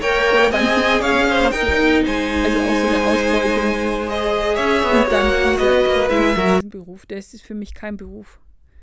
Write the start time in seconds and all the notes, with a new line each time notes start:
0.00 A#3 A#4 C#5 G5
0.51 C4 G#4 D#5 G#5
1.00 C#4 C#5 F5
1.29 C5
1.51 D#4 A#4 G5
2.04 G#3 C5 G#5
4.07 G#4 D#5
4.54 C#4 C#5 E5
4.83 B3
5.06 A#3 F#4 F#5
5.57 B3 B4 D#5
5.86 A#3
6.09 G#3 E4 E5
6.35 F#3 F#4 A#4